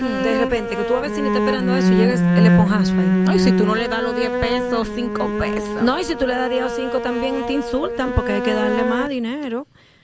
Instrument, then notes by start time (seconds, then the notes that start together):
cello
0.00 C4
0.50 A#3
1.04 G#3
1.57 F#3
2.12 F3
2.67 F#3
3.75 B3
4.82 G#3
5.88 A#3
8.01 B3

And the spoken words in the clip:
de repente, que tú a veces ni estás esperando eso y llegas el esponjazo ahí. Ay, si tú no le das los 10 pesos, 5 pesos. No, y si tú le das 10 o 5 también te insultan porque hay que darle más dinero.